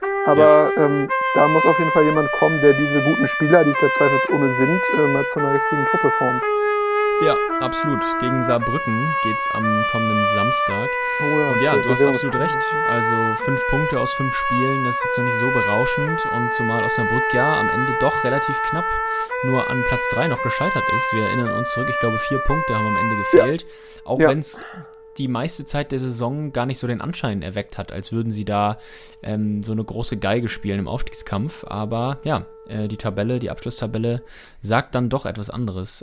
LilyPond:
\new Staff \with { instrumentName = "trumpet" } { \time 4/4 \tempo 4 = 56 g'4 c''4 d''4. c''8 | b'4 a'4 gis'4 e'4 | cis''4 d''4 b'4. a'8~ | a'8 b'8 cis''4 b'4 a'4~ |
a'2 b'4 c''4 | d''4 c''4 a'2~ | a'1~ | a'1 | }